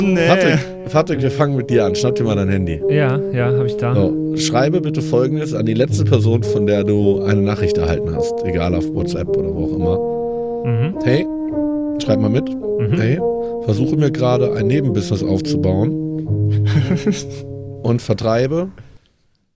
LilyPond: \new Staff \with { instrumentName = "tuba" } { \time 4/4 \tempo 4 = 107 fis2 cis4 gis4 | cis4 g4 gis4 dis4~ | dis2~ dis8 gis,4 gis8~ | gis8 g4 gis4 ais4 dis8 |
f8 g8 dis8 ais2 dis'8~ | dis'8 d'4 c'4 gis8 f8 ais8~ | ais8 dis4 gis8 g8 f8 dis8 d8 | dis4 gis,4 cis2 | }